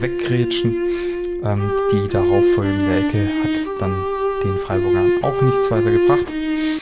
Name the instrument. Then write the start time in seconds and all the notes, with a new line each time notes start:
viola
0.00 F4
1.57 G4
2.10 F4
2.62 D4
3.13 D#4
3.65 G4
4.70 F4
5.23 G4
5.72 F4
6.28 D#4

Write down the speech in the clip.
weggrätschen ähm, die darauf folgende Ecke hat dann den Freiburgern auch nichts weiter gebracht.